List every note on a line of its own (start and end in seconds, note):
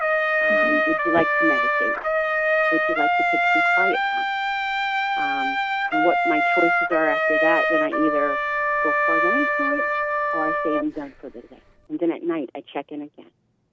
0.00 0.98 D#5
0.98 1.96 D5
2.03 2.95 D#5
2.95 3.93 F5
3.93 5.89 G5
5.91 6.89 F5
6.90 7.89 D#5
7.91 10.86 D5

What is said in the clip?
Um, Would you like to meditate? Would you like to take some quiet time?" Um, and what my choices are after that, then I either go further into it or I say I'm done for the day. And then at night I check in again,